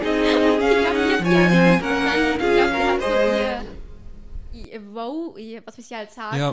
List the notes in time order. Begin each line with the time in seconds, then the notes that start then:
0.00 C4 D#4 G#4 D#5
0.57 C#4 F5
0.89 D#4 F#5
1.19 F3 F4 C#5 G#5
1.49 C4 C5
1.79 A#3 C#4 A#4 F#5
2.12 D#4
2.38 C#4 F4 G#4 F5
2.72 F#4 A#4
2.98 G#4 C5 D#5
3.04 G#3